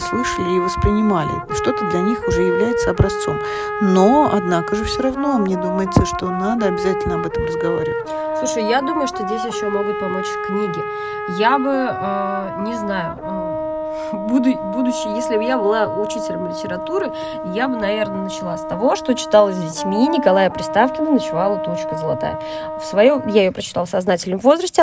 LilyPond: \new Staff \with { instrumentName = "trombone" } { \time 4/4 \tempo 4 = 82 f'2 gis'4 ais'4 | gis'2. cis'8 dis'8 | f'8 fis'8 gis'4 ais'4 dis'4 | f'8 fis'8 gis'2. |
fis'4 e'4 dis'2~ | dis'1~ | dis'2. d'4 | dis'1 | }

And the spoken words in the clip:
слышали и воспринимали. Что-то для них уже является образцом. Но, однако же, все равно, мне думается, что надо обязательно об этом разговаривать. Слушай, я думаю, что здесь еще могут помочь книги. Я бы, э, не знаю, э, буду, будучи, если бы я была учителем литературы, я бы, наверное, начала с того, что читала с детьми Николая Приставкина «Ночевала тучка золотая». В свое, я ее прочитала в сознательном возрасте,